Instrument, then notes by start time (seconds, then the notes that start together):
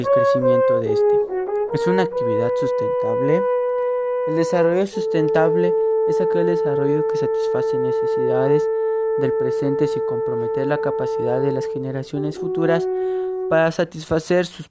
horn
0.02 C#5
0.41 C5
0.85 G#4
1.28 F#4
1.47 G#4
1.69 A#4
2.11 B4
4.92 A4
12.13 G4
12.35 F#4